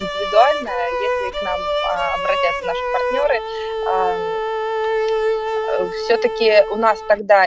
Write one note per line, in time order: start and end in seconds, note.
0.00 0.64 D5
0.67 1.32 B4
1.33 1.96 D5
1.96 2.61 C#5
2.61 3.25 B4
3.25 7.16 A4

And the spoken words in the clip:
индивидуально, если к нам а, обратятся наши партнеры Э, все-таки у нас тогда